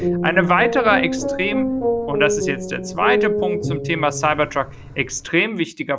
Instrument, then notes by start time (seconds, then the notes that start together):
tuba
0.00 F3
0.58 A#3
0.89 C4
1.21 C#4
1.50 C4
1.81 A#3
2.11 G#3
2.38 F#3
2.99 G#3
3.63 C#3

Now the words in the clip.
Eine weitere extrem, und das ist jetzt der zweite Punkt zum Thema Cybertruck, extrem wichtiger